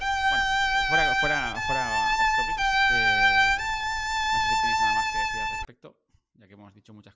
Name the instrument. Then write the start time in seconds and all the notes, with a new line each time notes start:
violin
0.00 G5
1.55 A5
2.57 G5
3.58 A5